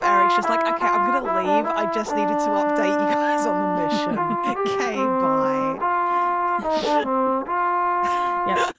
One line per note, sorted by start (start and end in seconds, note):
0.02 0.43 F4
0.43 0.80 E4
0.80 1.22 F4
1.25 1.44 E4
1.44 1.64 D4
1.64 2.05 E4
2.09 4.16 D4
4.16 4.55 F4
4.55 4.94 G4
4.94 5.77 C4
5.80 6.62 F4
6.62 6.83 D#4
6.84 7.04 D4
7.04 7.45 C4
7.46 8.70 F4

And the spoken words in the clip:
Erek's just like, okay, I'm going to leave. I just needed to update you guys on the mission. okay, bye. yep